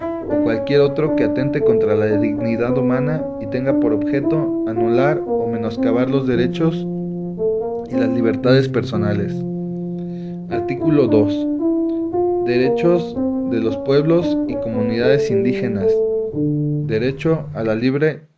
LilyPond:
\new Staff \with { instrumentName = "tuba" } { \time 4/4 \tempo 4 = 114 e'8 d'8 cis'4 d'4 a4 | d'8 cis'8 b4 cis'4 d'4 | e'4 f'4 ais4 c'4 | f2 a8 ais8 c'4 |
c4 f2. | f'8 e'8 d'4 e'4 f'4 | ais4 c'4 cis'4 d'8 cis'8 | b8 a8 g4 a4 d4 | }